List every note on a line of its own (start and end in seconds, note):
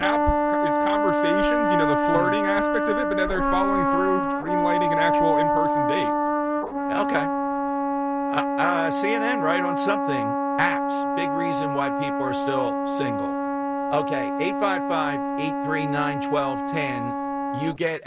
0.00 3.33 D4
3.33 4.44 C#4
4.44 6.67 D4
6.69 17.76 C#4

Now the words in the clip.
app is conversations. You know, the flirting Hmm. aspect of it, but now they're following through, green lighting an actual in person date. Okay. Uh, uh, CNN, right on something. Apps, big reason why people are still single. Okay, 855 839 1210. You get